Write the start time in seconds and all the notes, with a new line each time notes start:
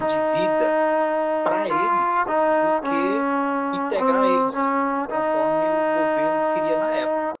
0.00 D#4
1.69 F4
2.27 D#4
2.82 C#4
3.98 C4
4.52 C#4
5.09 D#4